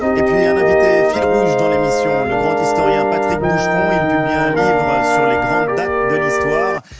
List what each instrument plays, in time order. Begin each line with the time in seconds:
0.00 tuba C4, trombone D#4, horn G4, trumpet D#5
0.58 tuba A#3
1.12 tuba G#3, horn C5, trumpet F5
2.27 trombone D4, horn A#4
2.80 tuba G3
3.39 tuba F3, trombone D#4, trumpet G5
3.99 tuba D#3
4.53 tuba A#3, trombone D4, trumpet F5
5.67 trombone G4, trumpet D5